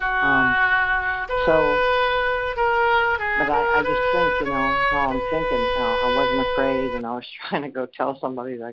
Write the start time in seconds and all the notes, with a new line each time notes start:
0.00 F#4
1.29 B4
2.56 A#4
3.18 G#4
3.52 A#4
3.83 B4
4.44 C#5
5.09 B4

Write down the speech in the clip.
Um, so, but I, I just think, you know, how I'm thinking. You know, I wasn't afraid, and I was trying to go tell somebody that I